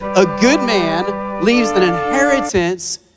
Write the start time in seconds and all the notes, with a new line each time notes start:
0.00 G3 G4 B4 D5
1.49 D3 A4 D5 F5
2.03 D4